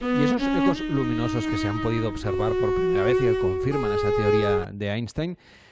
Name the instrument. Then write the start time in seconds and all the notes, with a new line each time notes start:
viola
0.01 B3
0.39 C#4
0.74 D#4
2.23 F#4
3.71 G#4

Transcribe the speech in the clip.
Y esos ecos luminosos que se han podido observar por primera vez y que confirman esa teoría de Einstein,